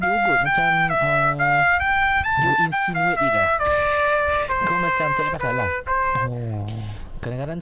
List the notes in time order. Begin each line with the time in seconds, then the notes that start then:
0.00 F5
0.45 G5
0.89 E5
1.38 F5
1.79 G5
2.23 A5
2.71 G5
2.94 F5
3.16 E5
3.58 D5
4.48 C5
5.39 B4
5.86 C5